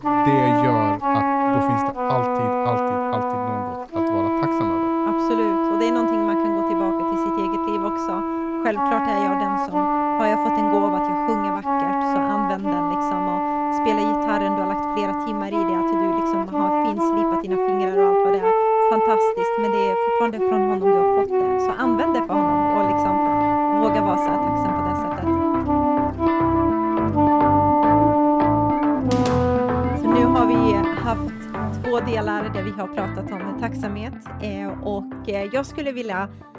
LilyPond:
\new Staff \with { instrumentName = "saxophone" } { \time 4/4 \tempo 4 = 62 d'4 cis'4 b2 | e'1~ | e'4 cis'4 d'2 | cis'4 d'2. |
e'4 d'8 e'8 fis'8 g'8 a'4 | ais'4 fis'8 g'8 fis'8 e'8 d'4~ | d'2 e'8 d'8 e'4 | d'2 b4 e'4 | }